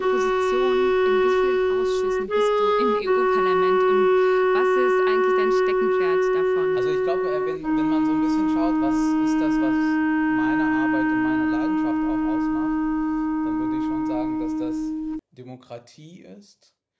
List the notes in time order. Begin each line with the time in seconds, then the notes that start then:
0.00 F#4
2.28 G#4
3.02 F#4
7.59 D#4